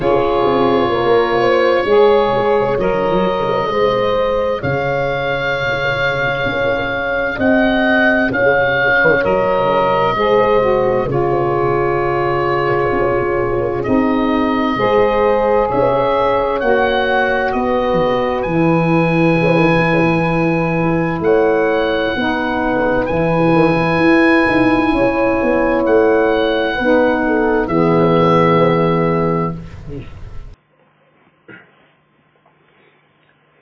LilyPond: <<
  \new Staff \with { instrumentName = "oboe" } { \time 4/4 \tempo 4 = 65 cis''2. dis''4~ | dis''4 f''2. | fis''4 f''4 dis''2 | cis''2. dis''4~ |
dis''4 e''4 fis''4 dis''4 | gis''2. fis''4~ | fis''4 gis''2. | fis''2 e''2 | }
  \new Staff \with { instrumentName = "horn" } { \time 4/4 gis'4 ais'8 c''8 cis''2 | c''4 cis''2. | dis''4 cis''2 c''4 | gis'1 |
c''4 cis''2 b'4~ | b'2. cis''4 | b'2. cis''4~ | cis''4 b'8 a'8 gis'2 | }
  \new Staff \with { instrumentName = "saxophone" } { \time 4/4 f'2 gis'4 ais'4 | gis'1~ | gis'2 ais'4 gis'8 fis'8 | f'2. dis'4 |
gis'2 fis'2 | e'1 | dis'4 e'2.~ | e'4 dis'4 b2 | }
  \new Staff \with { instrumentName = "tuba" } { \time 4/4 cis'8 c'8 ais4 gis4 fis4 | gis4 cis2 cis'4 | c'4 cis'4 fis4 gis4 | cis2 cis'4 c'4 |
gis4 cis'4 ais4 b4 | e2. a4 | b4 e4 e'8 dis'8 cis'8 b8 | a4 b4 e2 | }
>>